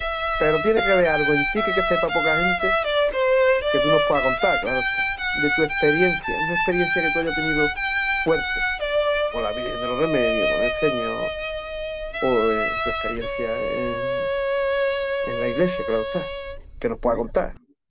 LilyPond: \new Staff \with { instrumentName = "violin" } { \time 4/4 \tempo 4 = 116 e''4. f''8 g''4 e''4 | f''4 e''8 d''8 c''4 d''4 | e''8 f''8 g''4 fis''4 g''4 | a''4 g''4 fis''4 g''4 |
fis''4 d''4 dis''2~ | dis''2.~ dis''8 e''8~ | e''4. cis''2~ cis''8~ | cis''1 | }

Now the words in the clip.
Pero tiene que haber algo en ti que, que sepa poca gente que tú nos puedas contar, claro está. De tu experiencia, una experiencia que tú hayas tenido fuerte, con la Virgen de los Remedios, con el Señor, o en tu experiencia en, en la iglesia, claro está, que nos pueda contar.